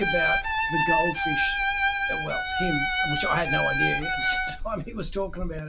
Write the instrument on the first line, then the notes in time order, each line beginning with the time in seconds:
violin
0.00 G5
0.43 A5
1.14 G5
2.29 F#5
3.43 G5
4.02 F#5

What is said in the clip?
about the goldfish, well, him, which I had no idea at the time he was talking about